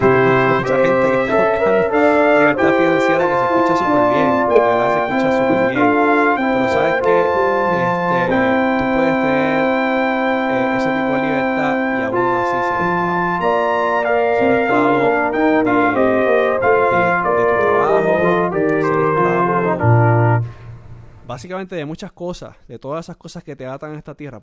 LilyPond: <<
  \new Staff \with { instrumentName = "trumpet" } { \time 4/4 \tempo 4 = 94 c''4 e''2 f''4 | g''4 a''2 g''4~ | g''4 f''4 g''4 a''4~ | a''4 g''2.~ |
g''2. a''4~ | a''4 ais''4 f''2 | g''8 f''8 dis''4 f''4 d''4 | dis''4 d''8 c''4. ais'4 | }
  \new Staff \with { instrumentName = "horn" } { \time 4/4 g'4 c''4 e''4 d''4 | c''2 d''2 | c''4 a'4 c''2~ | c''1~ |
c''1~ | c''4 d''2 ais'4~ | ais'4 c''2 ais'4~ | ais'8 a'8 ais'4. a'8 f'4 | }
  \new Staff \with { instrumentName = "trombone" } { \time 4/4 e'4 g'4 a'8 ais'8 a'4 | g'4 f'2. | e'4 f'4 e'4 f'4~ | f'4 e'2.~ |
e'2. f'4~ | f'2 ais'4 f'8 d'8 | dis'8 f'8 g'4 f'2 | dis'8 f'8 g'4 f'8. dis'16 d'4 | }
  \new Staff \with { instrumentName = "tuba" } { \time 4/4 c4 c'4 cis'4 d'4 | e'4 f'8 e'8 d'8 c'8 ais4 | c'4 d'4 c'8 ais8 a8 g8 | f4 c'2.~ |
c'2. f'4 | f4 ais4. c'8 d'8 ais8 | dis'8 d'8 c'8 ais8 a8 f8 ais8 gis8 | g8 f8 dis4 f4 ais,4 | }
>>